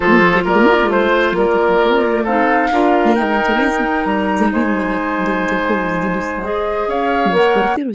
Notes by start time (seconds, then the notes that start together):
0.00 F3 F4 A4 C5
0.44 A#3 A#4 D5
0.89 A3 C5
1.33 A#3 A#4 D5
2.23 C4 D#4 A4 F5
2.71 D4 F4 A#4
3.14 D#4 G5
4.05 G3 A#5
4.51 G#3 C5 G#5
6.43 G#4 D#5
6.87 C#4 C#5 F5
7.31 A#3 A#4 F#5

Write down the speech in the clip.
Ну, як домовленість, і я така, Боже, мій авантюризм завів мене до, до якогось дідуся в квартиру,